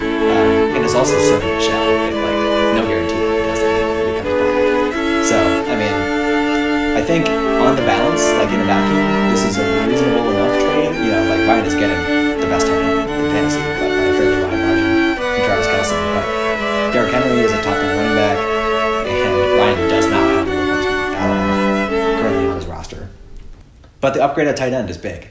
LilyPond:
<<
  \new Staff \with { instrumentName = "violin" } { \time 4/4 \tempo 4 = 85 a'4. b'8 cis''4 d''4 | cis''2 b'4 e''4 | f''2 e''4 d''4 | e''4. f''8 d''4. g''8~ |
g''8 fis''4 e''4 fis''4.~ | fis''8 g''4 fis''4 e''4.~ | e''4 fis''4 e''4 d''4 | e''4 fis''4 e''2 | }
  \new Staff \with { instrumentName = "violin" } { \time 4/4 e'4 fis'8 gis'8 a'4 b'4 | a'2 gis'4 a'4~ | a'2~ a'8 g'8 f'4 | ais'4. a'4 g'4 a'8~ |
a'1~ | a'4. d''4. cis''8 d''8 | e''4. d''8 cis''4 b'4 | a'8 g'8 fis'4 b'4 a'8 g'8 | }
  \new Staff \with { instrumentName = "viola" } { \time 4/4 cis'4 d'4 e'2~ | e'2 d'4 e'4 | d'2 cis'4 d'4~ | d'4. cis'4 d'4 e'8~ |
e'8 d'4 cis'4 d'4 fis'8~ | fis'8 e'4 b'8 a'8 b'4. | a'2. fis'4 | e'4 d'2 cis'4 | }
  \new Staff \with { instrumentName = "cello" } { \time 4/4 a4 d4 a4 gis4 | a2 b4 cis'4 | d'2 a4 ais8 a8 | g4. a8 ais8 b4 cis'8~ |
cis'8 d'4 a4 d4 d'8~ | d'8 cis'4 b8 a8 gis8 a8 gis8 | cis'8 a8 d'4 a4 b4 | cis'4 d'4 g4 a4 | }
>>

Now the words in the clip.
Um, and is also Sony Michel. It like no guarantee that he does anything when he comes back. So I mean, I think on the balance, like in a vacuum, this is a reasonable enough trade. You know, like Ryan is getting the best head end in fantasy, but by a fairly wide margin in Travis Kelce. But Derrick Henry is a top end running back, and Ryan does not have a replacement at all currently on his roster. But the upgrade at tight end is big.